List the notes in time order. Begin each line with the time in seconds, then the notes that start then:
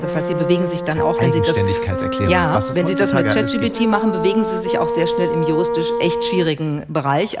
0.00 F3
0.95 A#3
1.88 C4
2.76 C#4
3.73 A3
4.63 A#3